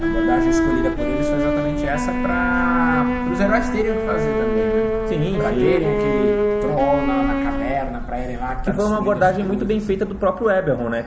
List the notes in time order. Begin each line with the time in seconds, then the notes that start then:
0.00 E4
0.96 D4
1.92 B3
3.85 A3
5.33 G#3
5.56 F#3
5.80 G#3
6.78 C#4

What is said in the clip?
A abordagem escolhida por eles foi exatamente essa para os heróis terem o que fazer também, né? Sim, Pra sim. terem aquele troll na, na caverna, pra irem lá. Que foi uma abordagem muito bem feita do próprio Eberron, né?